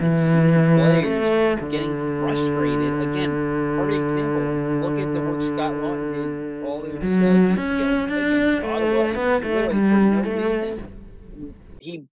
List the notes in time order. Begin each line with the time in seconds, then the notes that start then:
0.00 E3
1.03 A3
1.60 D3
7.01 F#3
7.56 C#4
8.08 D4
8.61 A3
9.14 B3
9.43 A3
9.71 G3
10.24 A3